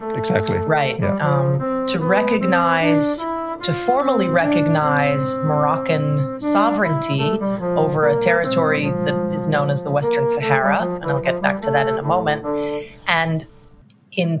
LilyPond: \new Staff \with { instrumentName = "bassoon" } { \time 4/4 \tempo 4 = 150 a2~ a8 g8 f4 | c'4 b4 c'4 d'4 | e'4 f'4 c'4 d'4 | c'1 |
d'4 e'4 a8 g8 f4 | ais4 c'4 f2~ | f4 ais4 a8 g8 f8 e8 | f8 g8 a4 a,4 d4 | }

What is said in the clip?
Exactly. Right. Yeah. Um, to recognize, to formally recognize Moroccan sovereignty over a territory that is known as the Western Sahara. And I'll get back to that in a moment. And in